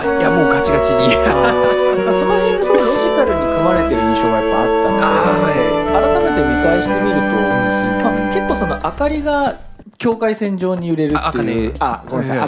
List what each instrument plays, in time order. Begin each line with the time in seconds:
0.00 bassoon A#3, viola C#4, saxophone C#5, clarinet F#5
0.64 viola F#4, clarinet E5
1.30 bassoon B3, saxophone B4, clarinet D5
1.94 bassoon F#3, saxophone A#4, clarinet C#5
2.60 bassoon B3, saxophone B4, clarinet D5
2.93 bassoon A3
3.26 bassoon G#3, viola E4, clarinet E5
3.89 bassoon A3, saxophone A4, clarinet C#5
4.87 bassoon G3
5.21 bassoon F#3, viola D4, clarinet D5
5.55 bassoon E3
5.84 bassoon D3, clarinet E5
6.24 clarinet F#5
6.84 bassoon G3, saxophone B4, clarinet G5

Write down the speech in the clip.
あいやもうガチガチに。その辺がすごいロジカルに組まれてる印象がやっぱあったので、改めて見返してみると、うんうんうんまあ、結構その明かりが境界線上に揺れるっていうあごめんなさい。